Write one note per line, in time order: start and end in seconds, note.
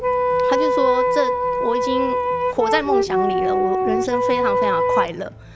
0.00 2.54 B4
2.56 2.81 A4
2.83 3.05 G4
3.05 4.07 F#4
4.08 5.07 B4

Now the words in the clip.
他就说：“这我已经活在梦想里了，我人生非常非常快乐。”